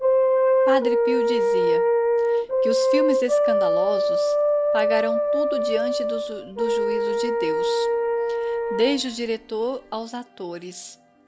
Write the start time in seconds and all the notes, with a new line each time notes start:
0.00 C5
0.81 A#4
2.49 C5
3.28 D5
6.55 A#4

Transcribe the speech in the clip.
Padre Pio dizia que os filmes escandalosos pagarão tudo diante do, do juízo de Deus, desde o diretor aos atores,